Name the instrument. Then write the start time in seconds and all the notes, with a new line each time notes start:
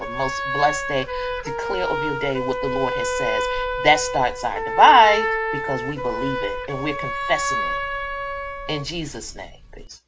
oboe
0.00 C#5
1.06 B4
1.44 A#4
2.34 B4
4.53 A4
5.96 B4
6.68 C#5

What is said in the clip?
a most blessed day. Declare of your day what the Lord has says. That starts our divide because we believe it and we're confessing it. In Jesus' name. Peace.